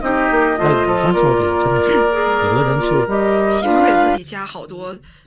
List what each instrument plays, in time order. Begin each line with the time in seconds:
0.00 bassoon C4, clarinet D#4, oboe G4, flute D#5
0.31 bassoon A#3
0.56 bassoon A3, clarinet F4, oboe C5
0.85 bassoon F3, oboe A4
1.12 bassoon A#3, oboe A#4, flute D5
2.11 clarinet G#4
2.78 clarinet F4
3.07 bassoon G3, clarinet G4, flute D#5
3.61 bassoon D4, clarinet F4, oboe B4, flute F5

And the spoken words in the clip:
哎，翻说这个真的是，有的人就喜欢给自己加好多